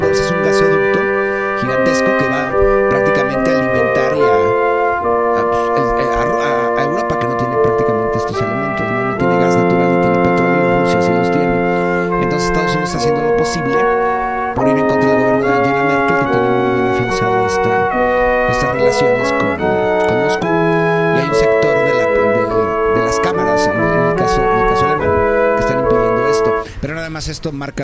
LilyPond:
<<
  \new Staff \with { instrumentName = "trumpet" } { \time 4/4 \tempo 4 = 72 d''2 dis''4 d''4 | dis''4 f''4 d''2~ | d''2 e''4 f''4~ | f''2~ f''8 c''4 cis''8~ |
cis''4. dis''4 f''4 fis''8~ | fis''4. dis''4 e''4 fis''8~ | fis''8 gis''4 e''4. cis''4 | d''4 cis''4 b'4 cis''4 | }
  \new Staff \with { instrumentName = "horn" } { \time 4/4 b'2 c''4 b'4 | c''2 ais'2~ | ais'2. a'4~ | a'2.~ a'8 ais'8~ |
ais'4. gis'2 fis'8~ | fis'8 ais'4 b'2 a'8~ | a'8 gis'4 cis''8 b'4 a'4~ | a'8 gis'8 a'4 b'4. a'8 | }
  \new Staff \with { instrumentName = "trombone" } { \time 4/4 g'1~ | g'4 f'2.~ | f'2 g'4 c'4~ | c'2~ c'8 f'4.~ |
f'8 fis'4 dis'4 cis'4.~ | cis'8 fis'2 b8 cis'8 dis'8~ | dis'8 e'2.~ e'8 | d'8 e'8 fis'4 e'2 | }
  \new Staff \with { instrumentName = "tuba" } { \time 4/4 g2 c'4 g4 | c'8 ais8 a4 ais2~ | ais4 a4 g4 f4~ | f2.~ f8 ais8~ |
ais4. c'4 cis'4 ais8~ | ais8 fis4 b4 gis4 fis8~ | fis8 e4 a4 gis8 a8 cis'8 | fis8 e8 fis4 gis4 a4 | }
>>